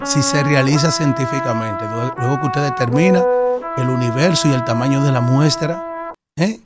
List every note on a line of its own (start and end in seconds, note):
0.00 0.71 C#4
0.74 2.16 E4
2.16 2.88 F#4
2.90 3.61 B3
3.61 6.14 E4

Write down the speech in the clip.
Si se realiza científicamente, luego que usted determina el universo y el tamaño de la muestra ¿eh?